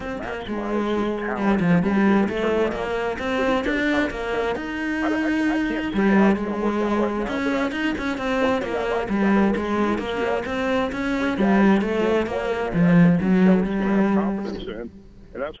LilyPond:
\new Staff \with { instrumentName = "cello" } { \time 4/4 \tempo 4 = 132 c'8 ais8 gis2 g8 f8 | g4 a4 ais4 c'4 | d'4 ais4 dis'2~ | dis'4 g4 gis2 |
cis'4 dis'8 cis'8 c'4 ais4 | g4 gis4 ais4 c'4 | cis'4 g4 a4 ais4 | f4 fis4 g2 | }